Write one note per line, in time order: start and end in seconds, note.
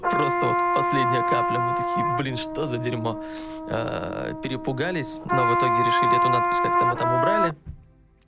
0.04 2.23 F4
2.23 5.28 D#4
5.28 6.95 F4
6.95 7.51 E4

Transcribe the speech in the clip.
просто вот последняя капля. Мы такие, блин, что за дерьмо. Э, перепугались, но в итоге решили эту надпись как-то мы там убрали